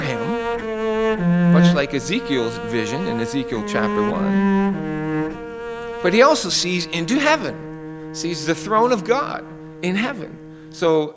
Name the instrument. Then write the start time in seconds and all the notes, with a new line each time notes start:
cello
0.00 A#3
0.60 A3
1.18 F3
1.76 A#3
3.55 G#3
4.14 G3
4.72 D#3
5.30 A#3
6.48 D#3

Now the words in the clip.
him, much like Ezekiel's vision in Ezekiel chapter 1. But he also sees into heaven, sees the throne of God in heaven. So